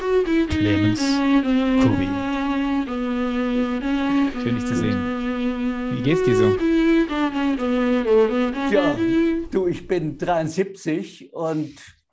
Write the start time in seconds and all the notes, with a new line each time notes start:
0.00 F#4
0.26 E4
0.48 D#4
0.97 C#4
1.43 C4
1.90 C#4
2.86 B3
3.81 C#4
4.34 B3
6.08 F#4
6.59 E4
7.08 D4
7.32 C#4
7.58 B3
8.05 A3
8.29 B3
8.53 C#4
8.74 D4
8.96 E4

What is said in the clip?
Clemens Kubi. Schön, dich zu Gut. sehen. Wie geht's dir so? Ja, du, ich bin 73 und